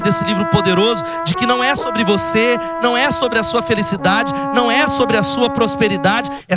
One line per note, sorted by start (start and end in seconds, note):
0.00 1.33 E4
1.33 1.78 F#4
1.80 3.98 E4
3.98 6.41 C#4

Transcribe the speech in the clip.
desse livro poderoso, de que não é sobre você, não é sobre a sua felicidade, não é sobre a sua prosperidade, é